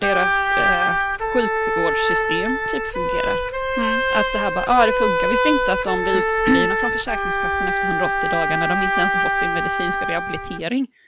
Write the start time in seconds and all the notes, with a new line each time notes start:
0.01 G4
1.19 A4
2.94 B4
3.52 C5
4.69 B4
5.86 A4
7.06 G4